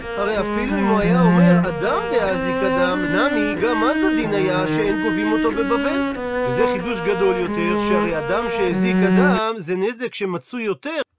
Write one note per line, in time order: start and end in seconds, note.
0.00 0.32 A#3
0.35 0.67 G#3
0.69 1.01 G3
1.02 1.64 F3
1.64 2.28 A#3
2.29 2.91 C4
2.91 3.55 D4
3.60 4.23 D#4
4.23 4.86 D#3
4.86 5.51 D#4
5.52 6.15 C#4
6.15 6.79 B3
6.79 7.44 A#3
7.46 8.09 G#3
8.09 8.71 A#3
8.71 9.35 F#3